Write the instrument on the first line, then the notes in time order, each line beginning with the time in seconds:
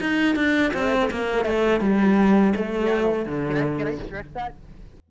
cello
0.00 D#4
0.35 D4
0.73 C4
1.10 A#3
1.45 A3
1.80 G3
2.55 A3
3.25 D3